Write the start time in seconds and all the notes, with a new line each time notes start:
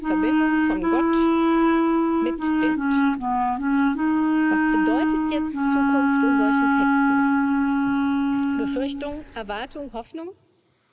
0.00 D#4
0.80 E4
2.37 D#4
2.76 C#4
3.18 B3
3.57 C#4
3.95 D#4
5.52 C#4